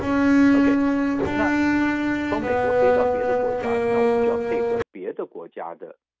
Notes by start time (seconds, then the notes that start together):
0.00 C#4
1.25 D4
2.42 B3
3.61 A#3